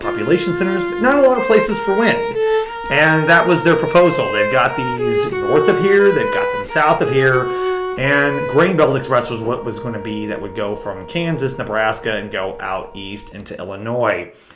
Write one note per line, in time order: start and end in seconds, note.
0.02 1.35 F4
1.35 1.68 C5
1.68 2.34 A#4
2.34 2.66 A4
2.66 3.98 A#4
3.98 4.65 C5
4.68 4.98 A#4
4.98 5.32 G#4
5.32 5.98 F#4
5.98 6.65 B4
6.68 6.99 A#4
6.99 7.31 G#4
7.31 7.97 F#4
8.02 8.67 B4
8.67 13.32 A#4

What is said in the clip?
population centers, but not a lot of places for wind. And that was their proposal. They've got these north of here, they've got them south of here, and Grain Belt Express was what was going to be that would go from Kansas, Nebraska, and go out east into Illinois.